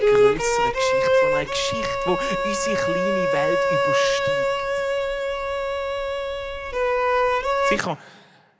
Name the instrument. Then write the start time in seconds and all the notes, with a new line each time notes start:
violin
0.00 G#4
0.38 A#4
0.73 C5
1.46 C#5
6.73 B4
7.42 C#5